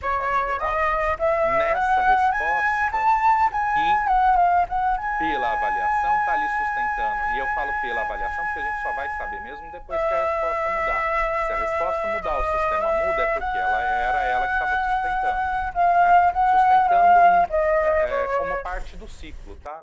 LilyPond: \new Staff \with { instrumentName = "flute" } { \time 4/4 \tempo 4 = 103 cis''4 dis''4 e''4 fis''4 | gis''4 a''4 gis''4 fis''8 f''8 | fis''8 gis''2.~ gis''8~ | gis''1~ |
gis''4 e''2.~ | e''4 dis''4 e''4 fis''4~ | fis''2. f''4 | fis''4 f''4 dis''4 cis''4 | }